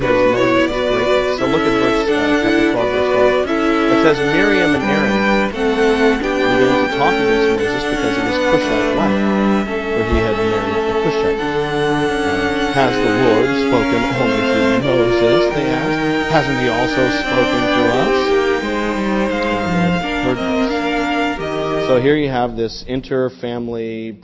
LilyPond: <<
  \new Staff \with { instrumentName = "violin" } { \time 4/4 \tempo 4 = 87 b'8 cis''8 d''4 e''4 fis''4 | d''4 e''4 fis''4 g''4 | fis''4 g''2 fis''4~ | fis''4 e''2.~ |
e''8 fis''2. f''8~ | f''4. d''4 g''4.~ | g''1 | f''4. dis''8 f''4 dis''4 | }
  \new Staff \with { instrumentName = "violin" } { \time 4/4 fis'4 b'4 a'2 | b'4 a'2 b'4 | a'4 g'4 a'2 | b'2 a'2~ |
a'2~ a'8 gis'4. | ais'8 c''4 ais'2~ ais'8~ | ais'4 d''4 g'4 c''4~ | c''4 ais'2. | }
  \new Staff \with { instrumentName = "viola" } { \time 4/4 d'8 e'8 fis'4 e'4 d'8 e'8 | fis'4 e'4 d'2 | c'4 d'4 a4 d'4~ | d'2 cis'2~ |
cis'8 d'2 dis'4 cis'8~ | cis'8 c'4 f'4 dis'4.~ | dis'4 d'4 dis'2~ | dis'4 d'8 c'8 d'4 g'4 | }
  \new Staff \with { instrumentName = "cello" } { \time 4/4 b2 cis'4 d'4 | b4 cis'4 d'4 g4 | a4 b4 cis'4 d'8 cis'8 | b8 a8 g4 a2~ |
a8 d4 cis'4 c'4 cis'8~ | cis'8 a4 ais4 dis4 dis'8~ | dis'8 d'8 c'8 b8 c'8 ais8 gis8 g8 | gis8 f8 ais2 dis4 | }
>>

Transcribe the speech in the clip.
here is Moses' greatness. So look at verse uh, chapter 12, verse 1. It says, Miriam and Aaron began to talk against Moses because of his Cushite wife, for he had married a Cushite. Uh, has the Lord spoken only through Moses? They asked. Hasn't he also spoken through us? And the Lord heard this. So here you have this inter-family